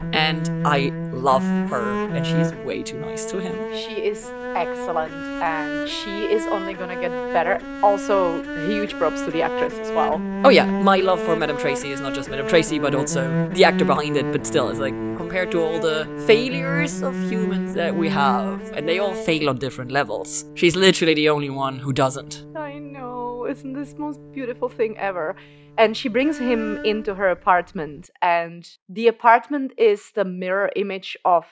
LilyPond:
\new Staff \with { instrumentName = "cello" } { \time 4/4 \tempo 4 = 71 e4. fis8 gis8 e8 a4~ | a4 b4 cis'8 d'8 e'4 | b4 cis'4 d'8 cis'8 b8 a8 | g4 a8 b8 cis'8 a8 d8 e8 |
fis8 d8 a,4 a4 d8 e8 | fis4 g4 a4 d4~ | d1~ | d2. d'4 | }